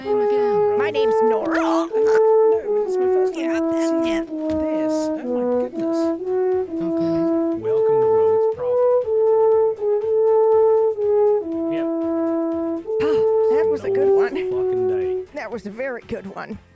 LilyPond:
\new Staff \with { instrumentName = "horn" } { \time 4/4 \tempo 4 = 126 gis'2 a'4 e'4 | a'4. gis'8 fis'4 e'4~ | e'4 dis'2 b4 | e'4 fis'4 e'2 |
a'2 b'4 a'4~ | a'8 gis'8 a'2 gis'4 | e'2. a'4~ | a'4 g'4 fis'2 | }